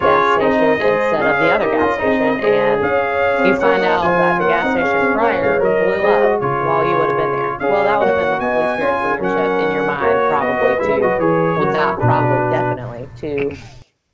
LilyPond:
<<
  \new Staff \with { instrumentName = "trumpet" } { \time 4/4 \tempo 4 = 150 cis''4 dis''2 f''4 | dis''2. f''4~ | f''4 fis''4 gis''4 fis''4 | f''4 fis''8 f''8 dis''2 |
cis''2. f''4 | fis''4 gis''2 fis''4~ | fis''4 cis''4 dis''4 e''8 dis''8 | cis''2 b'2 | }
  \new Staff \with { instrumentName = "horn" } { \time 4/4 gis'4. ais'8 c''4 cis''8 c''8 | ais'4 gis'8 ais'8 c''4 cis''4~ | cis''2 c''4 cis''8 dis''8 | gis'4 cis''2 c''4 |
gis'2. cis''4~ | cis''4 dis''4 cis''8 gis'8 ais'4~ | ais'4 cis''4 b'2~ | b'4 ais'4 fis'2 | }
  \new Staff \with { instrumentName = "trombone" } { \time 4/4 f'4 dis'4 gis'2 | g'8 f'8 dis'4 gis'2~ | gis'4 cis'8 dis'8 f'4. dis'8 | cis'2 ais'4 gis'8 fis'8 |
f'2. gis'4 | fis'2 f'4 cis'4~ | cis'4 fis'2 e'8 fis'8 | gis'4 fis'8 e'8 d'2 | }
  \new Staff \with { instrumentName = "tuba" } { \time 4/4 cis'4 c'4 gis4 cis'4 | dis'8 cis'8 c'4 gis4 cis'4~ | cis'8 c'8 ais4 f4 ais8 c'8 | cis'8 c'8 ais8 gis8 fis4 gis4 |
cis2. cis'4 | ais4 b4 cis'4 fis4~ | fis4 ais4 b8 ais8 gis8 fis8 | e4 fis4 b,2 | }
>>